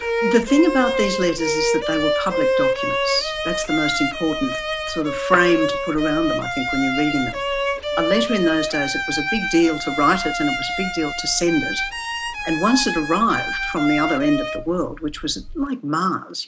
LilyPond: \new Staff \with { instrumentName = "violin" } { \time 4/4 \tempo 4 = 131 ais'4 c''2 ais'4 | d''4 c''4 cis''4 dis''4 | f''4 dis''2 cis''4~ | cis''4 dis''4 f''2 |
cis''4 d''4 dis''4 g''4~ | g''4 f''2.~ | f''4 g''4 ais''4 gis''4~ | gis''4 g''4 f''4 dis''4 | }